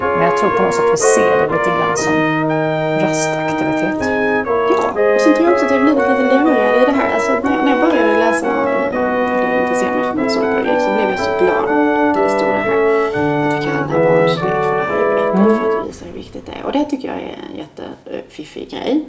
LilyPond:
<<
  \new Staff \with { instrumentName = "trumpet" } { \time 4/4 \tempo 4 = 121 cis''2 dis''4 d''4 | dis''4 g''2. | gis''4 cis''4 dis''4 e''4 | fis''4 dis''4 e''4 fis''4 |
gis''4 fis''8 e''8 dis''2~ | dis''8 e''8 fis''8 g''2 fis''8~ | fis''8 e''2 fis''4. | e''4 d''2 cis''4 | }
  \new Staff \with { instrumentName = "horn" } { \time 4/4 gis'4 ais'4 c''4 ais'4~ | ais'1 | gis'4 ais'4 c''4 cis''4~ | cis''4 b'4 ais'4 b'4~ |
b'4 cis''4 b'2~ | b'8 a'4 b'4 a'4.~ | a'8 b'4 a'2~ a'8 | gis'4 a'4 b'4 a'4 | }
  \new Staff \with { instrumentName = "trombone" } { \time 4/4 f'2 fis'4 f'4 | dis'1~ | dis'4 e'4 gis'2 | fis'2 e'4 fis'4 |
e'4 cis'4 fis'2~ | fis'8 e'4 d'4 e'4 d'8~ | d'4. cis'4 d'4 cis'8 | b4 fis'4 e'2 | }
  \new Staff \with { instrumentName = "tuba" } { \time 4/4 cis'4 ais4 a4 ais4 | dis2. dis'4 | c'4 ais4 gis4 cis'4 | ais4 b4 cis'4 dis'4 |
e'4 ais4 b2~ | b8 c'4 b4 cis'4 d'8~ | d'8 g4 a4 d4. | e4 fis4 gis4 a4 | }
>>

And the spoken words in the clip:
Men jag tror på något sätt att vi ser det lite grann som rastaktivitet. Ja, och sen tror jag också att jag blivit lite lurad i det här. Alltså, när, jag, när jag började läsa i, eller intressera mig för Montessori-pedagogik så blev jag så glad där det stod det här att vi kallar barns lek för arbete Mm. för att visa hur viktigt det är. Och det tycker jag är en jättefiffig grej.